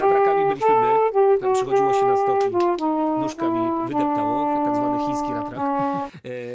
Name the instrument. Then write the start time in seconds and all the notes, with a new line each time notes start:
saxophone
0.00 G4
0.60 A4
1.11 G4
1.39 F#4
1.67 G4
2.50 F4
2.77 D#4
3.34 E4
3.89 D4
5.52 C#4